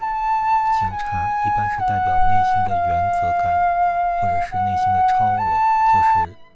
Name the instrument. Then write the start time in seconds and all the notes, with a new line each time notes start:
flute
0.00 A5
0.90 G#5
1.78 F#5
2.68 F5
4.49 F#5
5.37 A5